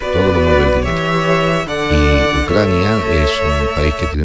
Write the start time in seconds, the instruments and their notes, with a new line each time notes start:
0.00 cello B3, viola F#4, violin B4 D5
0.82 cello E3, viola G4, violin C#5 E5
1.65 cello D3, viola A4, violin D5 F#5
2.47 cello A3, violin C#5 E5